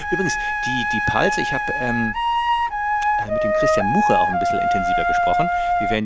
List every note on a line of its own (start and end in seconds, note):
0.00 2.13 G#5
2.13 2.68 A#5
2.70 3.24 G#5
3.27 3.79 D#5
3.79 4.33 G#5
4.33 5.96 F5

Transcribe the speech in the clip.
übrigens, die, die Pulse, ich habe ähm, äh, mit dem Christian Muche auch ein bisschen intensiver gesprochen. Wir werden